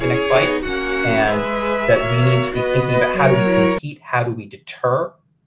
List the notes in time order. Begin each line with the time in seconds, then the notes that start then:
0.00 C#4 E4 G#4 C#5
0.31 B3 D#4
0.61 A#3 C#4 F#4 F#5
1.26 G#3 G#4 B4 E5
1.89 A#3 F#4 C#5
2.53 B3 B4 D#5
3.13 F#3 A#4 C#5
3.45 E4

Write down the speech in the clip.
the next fight, and that we need to be thinking about how do we compete, how do we deter,